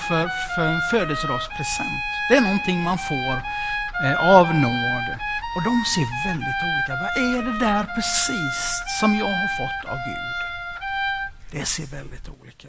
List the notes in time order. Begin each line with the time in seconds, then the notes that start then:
0.00 G#5
0.24 F#5
0.48 F5
0.98 D#5
1.49 G#5
2.95 G5
3.42 G#5
3.93 F5
4.42 G5
5.18 G#5
5.41 A#5
6.11 G#5
6.40 G5
6.89 F5
7.37 D#5
7.87 F5
8.85 G5
9.86 F5
10.80 G5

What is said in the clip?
för, för en födelsedagspresent. Det är någonting man får eh, av nåd. Och de ser väldigt olika Vad är det där precis som jag har fått av Gud? Det ser väldigt olika